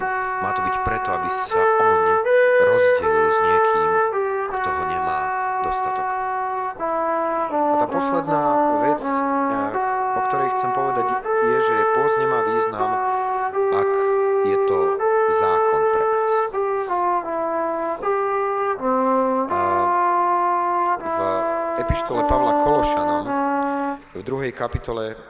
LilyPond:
\new Staff \with { instrumentName = "trombone" } { \time 4/4 \tempo 4 = 80 fis'2 a'4 b'4 | a'4. g'8 fis'2~ | fis'4 e'4 d'8 cis'8 d'4 | cis'4 fis'2 a'4~ |
a'4 fis'4 g'2 | a'2 g'8 f'8 e'4 | g'4 c'4 f'2 | e'4. d'4. cis'4 | }